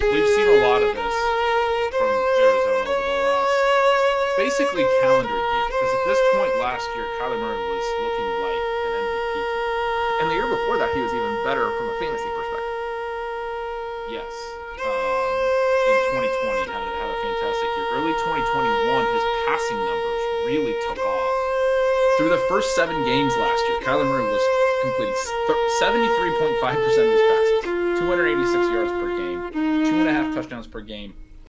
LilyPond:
\new Staff \with { instrumentName = "violin" } { \time 4/4 \tempo 4 = 63 gis'4 ais'4 c''4 cis''4~ | cis''4 c''8 ais'8 c''4 ais'4~ | ais'1~ | ais'2.~ ais'8 c''8~ |
c''4. ais'2~ ais'8~ | ais'2 c''2 | ais'4 c''4. ais'4. | a'4 f'2 dis'4 | }